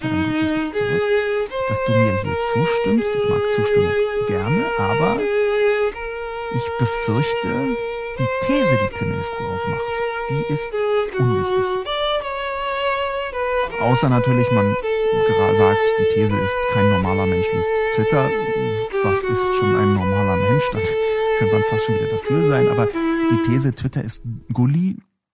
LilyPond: \new Staff \with { instrumentName = "violin" } { \time 4/4 \tempo 4 = 81 dis'4 gis'4 c''4 ais'4 | gis'2 ais'4 gis'4 | ais'2. c''4 | ais'2~ ais'8 gis'8 fis'4 |
d''8 cis''4. b'8 ais'8 b'4 | a'2 b'4 a'4~ | a'4. g'8 fis'4 b'4 | a'2 gis'4 e'4 | }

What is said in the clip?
ja, dann duze ich dich zurück, dass du mir hier zustimmst. Ich mag Zustimmung gerne, aber ich befürchte, die These, die Tim 11Q aufmacht, die ist unrichtig. Außer natürlich, man sagt, die These ist, kein normaler Mensch liest Twitter. Was ist schon ein normaler Mensch? Dann könnte man fast schon wieder dafür sein. Aber die These, Twitter ist Gully,